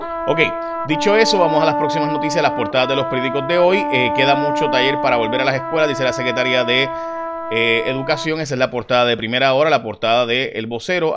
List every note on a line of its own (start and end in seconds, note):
0.00 0.89 E4
0.89 2.74 D4
2.75 3.67 E4
3.68 5.52 D4
5.53 8.30 E4